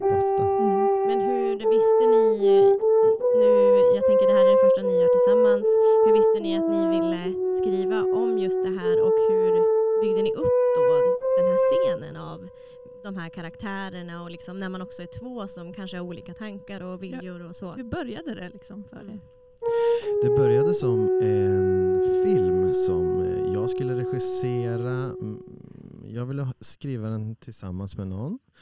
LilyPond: \new Staff \with { instrumentName = "horn" } { \time 4/4 \tempo 4 = 75 g'2 a'4 g'8 a'8 | b'4 c''4 b'4 a'4 | e'4 fis'2 a'4~ | a'4 b'4 c''4 b'4~ |
b'1~ | b'1~ | b'8 ais'8 gis'4 fis'2~ | fis'1 | }